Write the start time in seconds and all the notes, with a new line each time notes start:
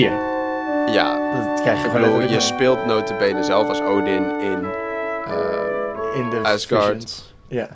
0.00 D#4 F#4 C5 A5
0.65 D4 D5
1.96 B3 G4 G5
2.30 F#4
2.63 C#4 E4 A4
3.30 D4 F#5
4.62 C#4 E4 E5
5.28 G#3 B4 D5
5.94 A3 A4 C#5